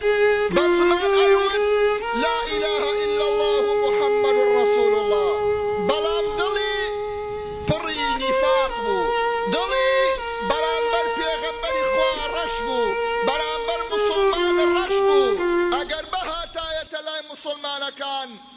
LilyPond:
\new Staff \with { instrumentName = "violin" } { \time 4/4 \tempo 4 = 121 gis'4 f'4 g'4 gis'4 | ais'4 gis'2.~ | gis'1~ | gis'1 |
ais'8 c''4 ais'2 c''8~ | c''8 ais'2. c''8~ | c''8 ais'2.~ ais'8 | gis'8 g'8 f'4 g'4 f'4 | }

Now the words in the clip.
بزمان أيوت لا إله إلا الله محمد رسول الله. بەڵام دڵی پڕی نیفاق بوو. دڵی بەرامبەر پێغەمبەری خوا ڕەش بوو بەرامبەر مسلمان ڕەش بوو ئەگەر بەهاتایەتە لای مسلمانەکان